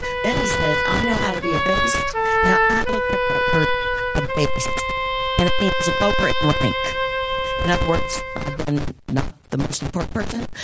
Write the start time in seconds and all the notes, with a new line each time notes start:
0.01 B4
1.41 C#5
2.13 A4
2.85 B4
4.28 C5